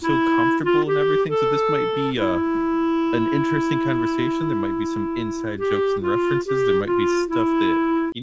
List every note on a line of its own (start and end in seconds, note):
0.02 0.63 E4
0.63 0.84 F4
0.86 1.28 G4
1.28 2.13 A4
2.16 5.58 E4
5.58 6.00 G4
6.01 6.43 F4
6.45 6.84 G4
6.84 7.27 F4
7.27 8.12 E4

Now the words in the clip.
so comfortable and everything. So this might be uh, an interesting conversation. There might be some inside jokes and references. There might be stuff that you